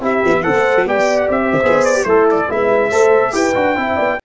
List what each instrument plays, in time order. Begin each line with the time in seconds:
0.00 tuba C4, trombone E4, horn G4, trumpet E5
0.25 tuba B3
0.42 tuba C4, trombone A4, horn C5, trumpet F#5
0.53 tuba A3
0.85 tuba B3, trombone G4, horn D5, trumpet G5
1.17 trumpet F#5
1.29 tuba C4, trumpet E5
1.42 horn C5
1.62 tuba B3, trombone G#4
1.84 trumpet D5
1.94 trombone G4
2.04 tuba A3, horn E4, trombone A4, trumpet C5
2.30 trumpet D5
2.48 tuba G#3, trombone E4, horn B4, trumpet E5
2.89 tuba A3, trombone A4, horn C5
3.31 tuba E4, trombone G4, horn B4, trumpet G5
3.54 tuba D4, trombone F#4
3.76 tuba C4, trombone E4, horn E5
3.96 tuba B3, horn D5